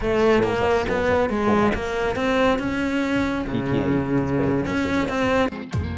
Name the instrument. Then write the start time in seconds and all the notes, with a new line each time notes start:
cello
0.01 A3
0.43 A#3
0.88 B3
1.29 G#3
1.74 A#3
2.15 C4
2.58 C#4
3.47 C#3
4.65 C#4
5.08 C4